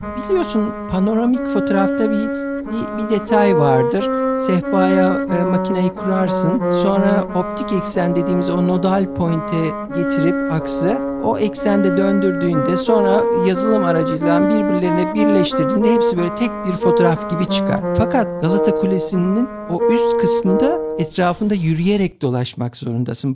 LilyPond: \new Staff \with { instrumentName = "bassoon" } { \time 4/4 \tempo 4 = 91 gis2 cis'2 | gis4 ais4 c'4 cis'4 | fis4 gis8 fis8 f8 fis8 gis4 | cis2 gis4 cis'4 |
cis4. cis'4. c'8 ais8~ | ais8 c'4 d'4 dis'8 d'8 c'8 | ais8 gis4 ais8 gis8 g8 f4 | dis4 gis4 ais4 dis4 | }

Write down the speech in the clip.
Biliyorsun panoramik fotoğrafta bir bir, bir detay vardır. Sehpaya e, makineyi kurarsın. Sonra optik eksen dediğimiz o nodal point'e getirip aksı o eksende döndürdüğünde sonra yazılım aracıyla birbirlerine birleştirdiğinde hepsi böyle tek bir fotoğraf gibi çıkar. Fakat Galata Kulesi'nin o üst kısmında etrafında yürüyerek dolaşmak zorundasın.